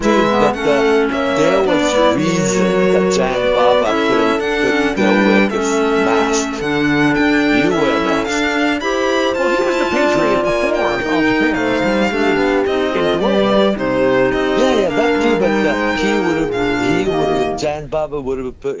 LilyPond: <<
  \new Staff \with { instrumentName = "violin" } { \time 4/4 \tempo 4 = 109 e''4 fis''4 e''4 d''4 | cis''2 d''4 e''4 | fis''4 g''4 e''2 | fis''4 g''4 e''4 f''4 |
b''4 a''2 gis''8 g''8~ | g''4 f''2 dis''4 | d''4 c''4 dis''4 f''4 | g''2 f''4 dis''4 | }
  \new Staff \with { instrumentName = "horn" } { \time 4/4 b'4 a'4 cis''4 b'4 | ais'2 b'4 a'4~ | a'4 b'4 a'2~ | a'1 |
c''2 d''2 | ais'4 c''4 g'4. a'8 | b'4 g'2 ais'4~ | ais'8 c''8 ais'8 gis'4 g'4. | }
  \new Staff \with { instrumentName = "clarinet" } { \time 4/4 e'8 b8 cis'2 d'8 e'8 | fis'2. e'4 | d'8 cis'8 d'4 cis'2 | d'2 e'4 d'4 |
g'4 f'2. | dis'2 d'4 dis'8 f'8 | g'4 dis'2 d'4 | dis'2 d'4 ais4 | }
  \new Staff \with { instrumentName = "cello" } { \time 4/4 gis4 a4 ais4 b4 | fis2 b4 cis'4 | d'4 g4 a2 | d4 d'4 cis'4 d'4 |
e'4 f'8 e'8 d'8 c'8 ais4 | dis'4 a8 g8 a8 b8 c'4 | g4 c4 c'4 ais8 gis8 | g8 gis8 ais4 ais,4 dis4 | }
>>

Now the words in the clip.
too, but uh, there was reason that Giant Baba put him put Del Wilkes mask. You wear a mask. Well, he was the Patriot he- before All Japan, wasn't he? Because he was in in Global. Yeah, yeah, that too. But uh, he would have he would Giant Baba would have put